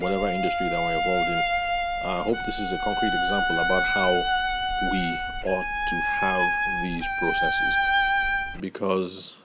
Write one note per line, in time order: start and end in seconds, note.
0.00 2.32 F5
2.32 5.43 F#5
5.46 7.00 G#5
7.00 8.55 G5